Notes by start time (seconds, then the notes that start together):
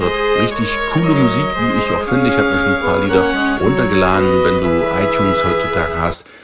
0.00 G#3 G#4 C5 D#5
0.50 A#4 C#5
1.02 F#3 D#5
1.53 G#3 G#4 C5
2.05 C#4 C#5 F5
2.80 B3
3.07 A#3 C#4 F#5
3.32 G#3
3.59 F#3 F#4 C#5
4.10 B3 B4 D#5
4.61 E3 G#4 E5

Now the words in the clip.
dort richtig coole Musik, wie ich auch finde. Ich habe mir schon ein paar Lieder runtergeladen. Wenn du iTunes heutzutage hast,